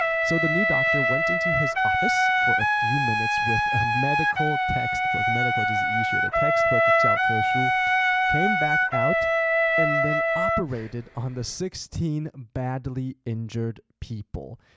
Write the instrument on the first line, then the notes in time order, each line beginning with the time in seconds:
trumpet
0.00 E5
1.75 F#5
2.59 G#5
4.35 F#5
6.32 E5
7.16 F#5
8.91 E5